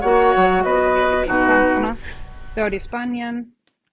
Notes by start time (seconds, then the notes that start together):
0.00 A#3 F#4 C#5 F#5
0.35 F#3
0.63 B3 B4 D#5
1.25 B2 D#4 F#4 B4